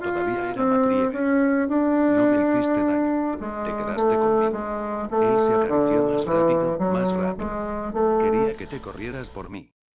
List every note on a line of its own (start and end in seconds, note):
0.00 0.56 F4
0.56 1.12 C4
1.12 1.68 C#4
1.68 3.38 D4
3.40 3.95 G#3
3.95 4.51 A3
4.52 5.08 G#3
5.10 5.67 A3
5.67 6.24 D3
6.25 6.78 E3
6.78 7.35 F#3
7.38 7.93 G#3
7.93 8.49 A3